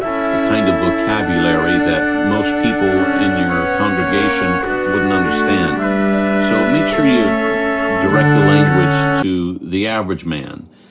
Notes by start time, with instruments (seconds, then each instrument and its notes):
0.00 double bass C#4, cello E4, trumpet A4, clarinet E5
1.16 cello D4, double bass D4, clarinet F#5
2.91 double bass C#4
3.47 double bass B3, cello C#4, trumpet C#5
4.06 double bass A#3
4.63 double bass B3, cello D4, trumpet F#4
5.23 double bass A3
5.74 double bass G3, clarinet E5
5.81 trumpet B4
6.92 double bass A3, cello C#4, trumpet A4
8.08 double bass D3, cello D4, clarinet F#5
8.69 cello C#4